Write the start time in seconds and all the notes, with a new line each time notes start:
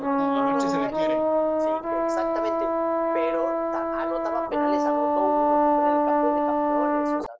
0.00 C#4
0.91 D#4
1.82 E4
4.51 D4